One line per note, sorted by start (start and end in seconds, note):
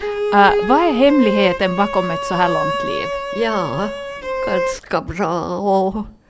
0.00 1.05 G#4
1.07 1.60 C5
1.60 4.22 C#5
4.22 4.75 C5